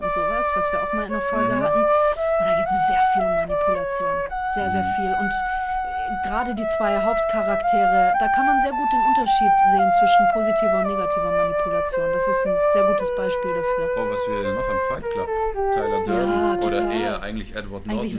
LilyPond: \new Staff \with { instrumentName = "flute" } { \time 4/4 \tempo 4 = 112 d''2 cis''4 d''4 | e''4 fis''4 e''8 d''8 cis''4 | fis''1~ | fis''16 e''2 f''4 g''8.~ |
g''16 a''4 g''4 f''4 e''8.~ | e''16 d''2 c''4 d''8.~ | d''16 b'2~ b'8. c''4 | ais'8 a'8 g'8 a'8 f'2 | }